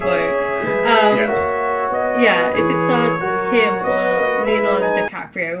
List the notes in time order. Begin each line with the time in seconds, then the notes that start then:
0.00 C#4 G#4 C#5 E5
0.61 G#3 B4
1.27 A#3 F#4 C#5
1.90 B3 D#5
2.23 B4
2.53 E3 G#4 C#5
3.19 F#3 F#4 A#4
3.83 B3 B4 D#5
4.16 A#3
4.44 G#3 E4 E5
4.80 D#4 G#5